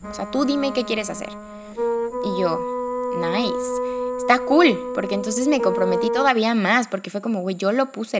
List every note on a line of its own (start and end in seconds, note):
0.02 1.75 G#3
1.75 2.09 A#3
2.09 5.57 B3
5.57 6.26 A#3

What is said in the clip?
O sea, tú dime qué quieres hacer. Y yo, nice está cool, porque entonces me comprometí todavía más, porque fue como, güey, yo lo puse,